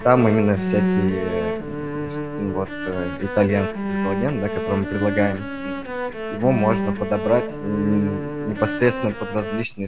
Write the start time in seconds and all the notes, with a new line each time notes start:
0.00 A3
0.56 F#3
1.09 A3
1.59 D3
2.68 D4
2.93 C#4
3.22 B3
3.49 A3
3.74 G3
4.30 A3
4.82 D4
5.38 C#4
5.85 B3
6.12 A3
6.42 G3
6.96 A3
7.49 D3
8.55 D4
8.82 C4
9.11 A#3
9.39 A3